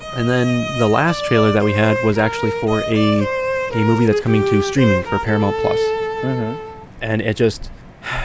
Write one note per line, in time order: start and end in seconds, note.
0.00 1.05 D#5
1.07 1.59 D5
1.60 2.12 C5
2.14 2.67 A#4
2.67 2.93 D#5
2.95 3.19 D5
3.19 3.70 C5
3.70 4.08 A#4
4.08 4.21 G#4
4.26 4.77 G4
4.77 5.03 C5
5.04 5.26 A#4
5.26 6.84 A4